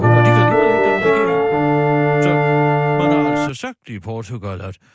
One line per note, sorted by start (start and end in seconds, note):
0.00 0.50 A#2
0.00 1.00 D4
0.00 0.50 F4
0.00 0.50 D5
0.50 0.75 A3
0.50 0.99 A#4
0.50 1.25 E5
0.76 1.00 G3
0.99 1.50 A3
0.99 1.51 C#4
0.99 3.49 A4
1.26 3.49 F5
1.50 2.99 D3
1.50 3.49 D4
2.99 3.49 D4